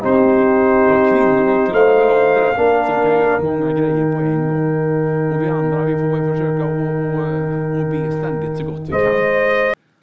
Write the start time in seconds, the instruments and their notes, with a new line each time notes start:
0.00 tuba C4, trombone D#4, horn G4, trumpet C5
1.71 tuba A3, horn C5, trumpet F5
2.56 tuba A#3, trombone D4, horn A#4
3.39 tuba D#3, trombone D#4, trumpet G5
8.90 tuba G#3, horn C5, trumpet D#5